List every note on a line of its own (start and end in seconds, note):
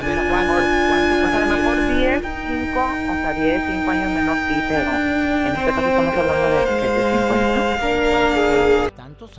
0.00 2.22 D4
0.00 2.25 F4
0.00 5.55 A#4
0.00 2.22 G#5
2.22 4.72 D#4
2.22 7.80 D#4
2.22 6.65 G5
4.73 5.55 D4
5.55 6.11 C4
5.55 7.77 C5
6.14 6.68 A#3
6.65 7.78 G#3
6.65 8.87 F5
7.78 8.89 A#3
7.78 8.89 D4
7.78 8.35 A#4
8.35 8.89 G#4